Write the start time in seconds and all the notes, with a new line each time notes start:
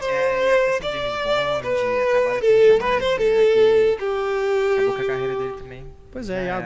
0.00 C5
0.81 D5
1.63 B4
2.41 A4
2.80 B4
3.00 C5
3.17 A4
3.99 G4